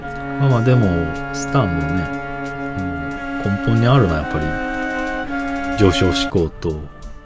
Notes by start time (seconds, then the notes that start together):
0.00 C#3 C#4 G#4 F5
3.16 C#4
4.21 C4 D#4 F#5
5.26 C#4 F5